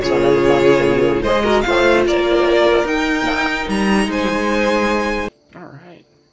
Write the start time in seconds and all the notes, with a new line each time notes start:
0.00 C#3 F4 G#4 C#5
1.21 G#3 G#4 C5 D#5
1.43 F#4 A#4
1.61 A3 F4 C5 F5
2.06 A#3 A#4 D5
2.84 D#4 G5
3.68 G3 A#5
4.06 G#3 C5 G#5